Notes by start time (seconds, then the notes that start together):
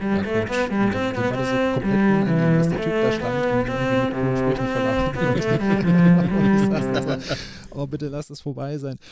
0.00 G3
0.24 A3
0.47 B3
0.69 G3
0.93 C4
1.14 B3
1.34 C4
1.83 G3
2.25 E3
2.77 A3
3.20 B3
3.67 C4
4.12 C3
4.56 C4
5.14 B3
5.38 A3
5.59 G3
5.82 F3
6.30 G3
6.74 C3